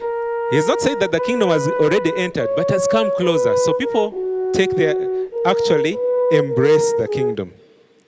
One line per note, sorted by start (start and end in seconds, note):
0.00 1.16 A#4
1.16 2.33 B4
2.37 3.21 C#5
3.21 3.80 B4
3.81 4.10 A#4
4.12 5.29 F#4
5.32 5.90 A#4
5.91 6.47 B4
6.47 7.05 A#4
7.05 7.34 G#4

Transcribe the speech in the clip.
He has not said that the kingdom has already entered, but has come closer. So people take their, actually embrace the kingdom.